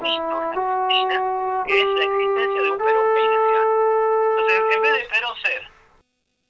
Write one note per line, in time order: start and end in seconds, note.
0.00 0.55 E4
0.55 1.66 F#4
1.69 2.79 G4
2.79 5.01 A4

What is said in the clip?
mito en Argentina que es la existencia de un Perón keynesiano. Entonces, en vez de Perón ser